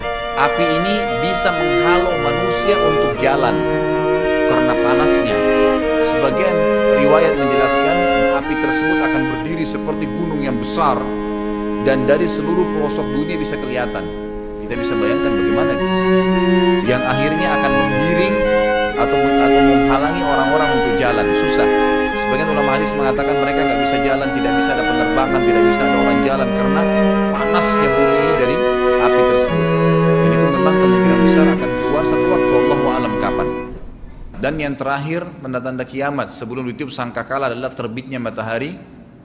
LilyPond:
<<
  \new Staff \with { instrumentName = "violin" } { \time 4/4 \tempo 4 = 57 f''2. dis''4~ | dis''2. f''4 | g''4 gis''2.~ | gis''2. ais''4 |
gis''4. fis''8 f''4 fis''4 | gis''2 f''4 fis''4 | f''4 dis''4 e''4 dis''4 | cis''2 b'2 | }
  \new Staff \with { instrumentName = "violin" } { \time 4/4 d''4 dis''4 d''4 ais'4~ | ais'4 gis'8 ais'8 c''4 cis''8 c''8 | ais'4 c''2.~ | c''2 cis''2 |
dis''8 cis''8 c''4 gis'4 ais'4 | gis'4 c''4 cis''2~ | cis''2 b'2~ | b'4 ais'4 fis'2 | }
  \new Staff \with { instrumentName = "viola" } { \time 4/4 ais'4. f'8 ais'8 gis'8 fis'4~ | fis'8 f'8 dis'4 gis'2 | dis'1~ | dis'2 f'4 fis'8 f'8 |
dis'2 cis'2 | dis'4 gis'2 cis'8 dis'8 | f'8 cis'8 ais'4 gis'4 fis'4 | gis'4 fis'8 e'8 dis'2 | }
  \new Staff \with { instrumentName = "cello" } { \time 4/4 ais2 ais,4 dis4 | dis'8 cis'8 c'8 ais8 gis4 cis'4 | dis'4 gis2.~ | gis2 cis'4 fis4 |
gis2 cis'4 ais4 | c'4 gis4 cis'4 ais4 | gis4 g4 gis8 ais8 b4 | e4 fis4 b,2 | }
>>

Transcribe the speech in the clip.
Api ini bisa menghalau manusia untuk jalan karena panasnya. Sebagian riwayat menjelaskan api tersebut akan berdiri seperti gunung yang besar dan dari seluruh pelosok dunia bisa kelihatan. Kita bisa bayangkan bagaimana itu. Yang akhirnya akan menggiring atau akan menghalangi orang-orang untuk jalan, susah. Sebagian ulama hadis mengatakan mereka nggak bisa jalan, tidak bisa ada penerbangan, tidak bisa ada orang jalan karena panasnya bumi ini dari api tersebut. Dan itu memang kemungkinan besar akan keluar satu waktu Allah alam kapan. Dan yang terakhir tanda-tanda kiamat sebelum ditiup sangkakala adalah terbitnya matahari